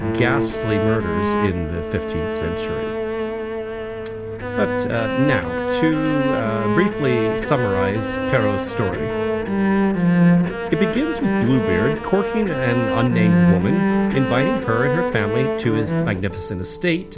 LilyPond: \new Staff \with { instrumentName = "cello" } { \time 4/4 \tempo 4 = 119 a,4 a4 gis4 a4~ | a1~ | a8. b4 c'4 b4 c'16~ | c'8. gis4 a4 b4 c'16~ |
c'4~ c'16 ais8 a4 g4 f16~ | f8. ais8 a8 ais8 g8 a4 ais16~ | ais8. c'4~ c'16 f4 g4 | c'4 b4 a4 d8 e8 | }